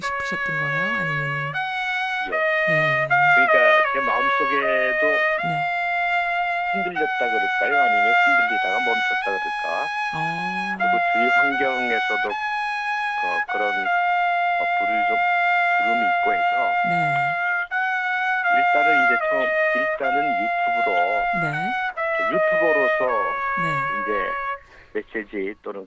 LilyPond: \new Staff \with { instrumentName = "trumpet" } { \time 4/4 \tempo 4 = 78 cis''2 fis''4 dis''4 | f''8 dis''8 cis''4 dis''4 f''4~ | f''4 fis''4 f''4 fis''4 | gis''2 f''4 fis''4 |
gis''4. fis''8 f''2~ | f''2. fis''4 | f''4 dis''4 f''2 | fis''8 e''8 dis''4 cis''2 | }